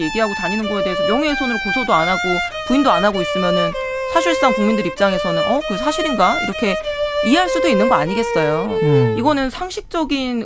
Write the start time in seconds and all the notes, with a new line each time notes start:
0.00 A5
0.62 D5
1.28 G5
1.88 F5
2.51 D#5
3.13 D5
3.73 C5
4.97 D5
5.60 D#5
6.20 F5
6.52 D#5
6.83 D5
7.44 C5
8.05 A#4
8.67 A4